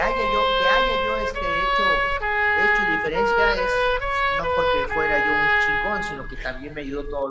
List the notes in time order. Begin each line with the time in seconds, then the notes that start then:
0.00 C5
1.34 C#5
2.20 G#4
3.13 A#4
3.56 B4
4.00 C#5
4.42 B4
4.89 G#4